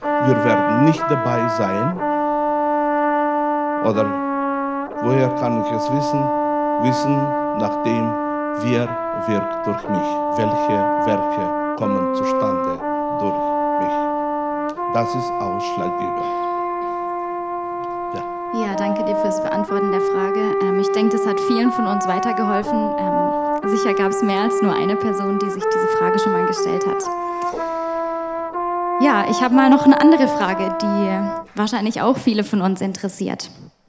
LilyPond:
\new Staff \with { instrumentName = "trombone" } { \time 4/4 \tempo 4 = 61 d'4 e'4 d'2 | cis'4 d'2.~ | d'4 e'4 d'2 | c'4 d'2 f'4~ |
f'2. dis'4 | g'2 fis'4 d'4 | g'2 a'4 g'8 f'8 | e'4 f'4 d'4 e'4 | }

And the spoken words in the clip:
wir werden nicht dabei sein. Oder woher kann ich es wissen? Wissen, nachdem wer wirkt durch mich, welche Werke kommen zustande durch mich. Das ist ausschlaggebend. Ja, danke dir fürs Beantworten der Frage. Ähm, ich denke, das hat vielen von uns weitergeholfen. Ähm, sicher gab es mehr als nur eine Person, die sich diese Frage schon mal gestellt hat. Ja, ich habe mal noch eine andere Frage, die wahrscheinlich auch viele von uns interessiert.